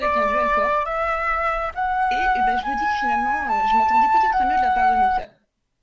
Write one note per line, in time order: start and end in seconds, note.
0.00 0.85 D5
0.85 1.72 E5
1.74 2.61 F#5
2.62 3.48 G#5
3.48 4.32 A5
4.32 5.19 F#5